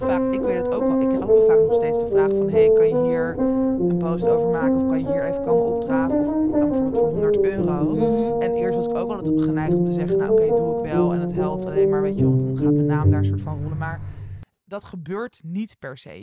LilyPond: \new Staff \with { instrumentName = "tuba" } { \time 4/4 \tempo 4 = 143 c'4 b4 c'4 a4 | ais4 g4 a4 b4 | c'4 f4 ais4 c'4 | cis'4 ais4 c'8 d'8 dis'8 d'8 |
c'8 ais8 gis8 g8 f8 dis8 ais4~ | ais2 dis4 f4 | g8 a8 ais4 f4 fis4 | g4 c4 d4 g,4 | }